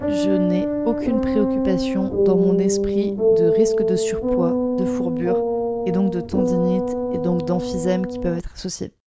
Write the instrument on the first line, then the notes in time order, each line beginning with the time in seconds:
tuba
0.00 D4
1.05 C4
2.11 G3
3.18 A3
4.22 B3
5.24 A#3
6.34 B3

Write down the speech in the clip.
Je n'ai aucune préoccupation dans mon esprit de risque de surpoids, de fourbure, et donc de tendinite et donc d'emphysème qui peuvent être associés.